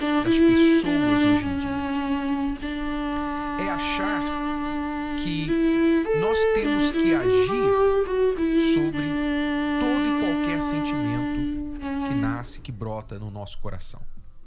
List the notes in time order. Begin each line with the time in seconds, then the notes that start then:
0.00 D4
0.25 E4
0.85 D4
1.41 C#4
2.61 D4
5.48 E4
6.05 A4
6.63 D4
6.93 E4
7.20 F#4
7.46 G4
8.06 F#4
8.37 E4
8.92 D4
11.79 C#4